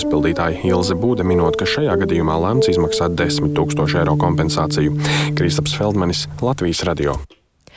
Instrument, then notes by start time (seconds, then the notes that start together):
tuba
0.00 D4
0.30 C#4
0.65 B3
1.25 A3
1.87 G3
2.52 A3
3.14 D3